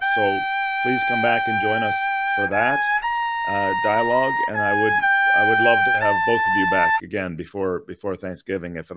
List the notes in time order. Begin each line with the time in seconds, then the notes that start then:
0.00 G5
2.51 G#5
3.01 A#5
4.52 G#5
5.01 G5
6.00 A5